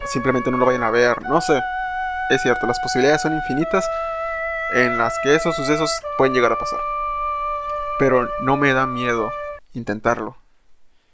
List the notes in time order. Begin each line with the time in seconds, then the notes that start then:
0.00 C#5
1.22 F#5
3.60 E5
6.03 D5